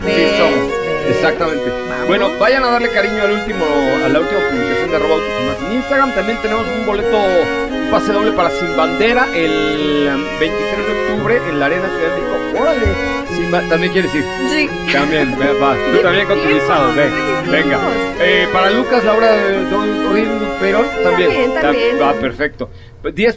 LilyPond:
<<
  \new Staff \with { instrumentName = "violin" } { \time 4/4 \tempo 4 = 86 fis''4 cis''4 dis''2 | f''4 fis''4 f''4 dis''4 | f''2 fis''4 dis''4 | f''4 fis''8 f''8 dis''2 |
cis''2 fis''4 gis''4 | ais''4 gis''4 dis''4 cis''4 | fis''4 f''4 dis''4 cis''4 | dis''4 f''2 cis''4 | }
  \new Staff \with { instrumentName = "viola" } { \time 4/4 ais'8 b'8 cis''8 ais'8 b'2~ | b'4 ais'4 gis'8 ais'8 c''4 | cis''2 ais'4 gis'4~ | gis'4 cis''2 c''4 |
gis'2 ais'8 b'8 cis''4~ | cis''2 c''4 gis'4 | dis''4 gis'8 ais'8 b'4 ais'4 | gis'4. ais'8 c''4 ais'4 | }
  \new Staff \with { instrumentName = "cello" } { \time 4/4 cis'4 fis'2. | gis'4 cis'8 dis'8 f'8 fis'8 gis'4~ | gis'2 cis'4 dis'4 | cis'2 ais'4 gis'8 fis'8 |
f'4. dis'8 cis'4 gis'4 | fis'4 gis'4. fis'8 f'4 | ais8 c'8 cis'4 gis'8 fis'8 f'4 | dis'4 cis'4 c'4 f'4 | }
  \new Staff \with { instrumentName = "tuba" } { \time 4/4 fis8 gis8 ais8 fis8 b2 | ais8 gis8 ais8 c'8 cis'4 gis4 | cis'4. b8 ais4 c'4 | cis'8 c'8 ais8 gis8 fis4 gis4 |
cis4 cis'8 b8 ais4 f4 | fis4 f8 fis8 gis4 cis4 | dis4 f8 fis8 gis4 ais4 | c'4 cis'4 a4 ais4 | }
>>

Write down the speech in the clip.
¿Ves? somos. ¿Ves? Exactamente. Vamos. Bueno, vayan a darle cariño al último, a la última publicación de arroba autos y más en Instagram. También tenemos un boleto, un pase doble para Sin Bandera el um, 23 de octubre en la Arena Ciudad de México. Órale, sin también quieres ir. Sí. También, va. Tú de también con tu visado, ve. de Venga. Eh, para Lucas, Laura de, de Odín Perón, también. También, también, Va, también. perfecto. 10